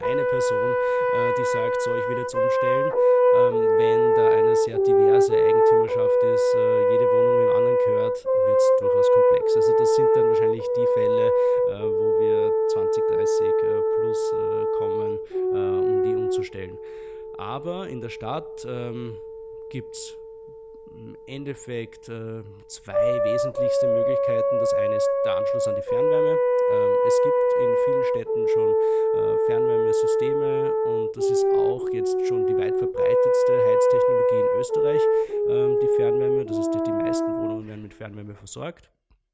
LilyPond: \new Staff \with { instrumentName = "horn" } { \time 4/4 \tempo 4 = 51 b'2 c''8 b'8 a'4 | g'8 a'8 b'2 c''8 b'8 | a'4 b'4 a'2~ | a'4 fis'4 a'2~ |
a'2.~ a'8 d''8 | cis''2 b'2 | a'2~ a'8 g'8 fis'4 | b'4. a'8 gis'4 e'4 | }